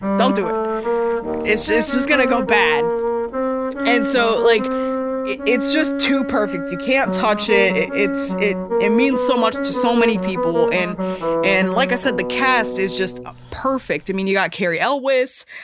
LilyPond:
\new Staff \with { instrumentName = "bassoon" } { \time 4/4 \tempo 4 = 145 g4 a4 ais4 dis,4 | dis'8 cis'8 c'4 ais2 | c'4 cis'4 gis8 ais8 c'4~ | c'4 cis'2.~ |
cis'4 fis8 gis8 ais8 fis8 cis'4 | fis4 ais4 b4 cis'8 b8 | ais8 fis8 b8 ais8 gis8 fis8 e4 | fis4 b,2. | }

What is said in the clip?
Don't do it. It's, it's just going to go bad. And so, like, it, it's just too perfect. You can't touch it. it. It's, it, it means so much to so many people. And, and like I said, the cast is just perfect. I mean, you got Cary Elwes,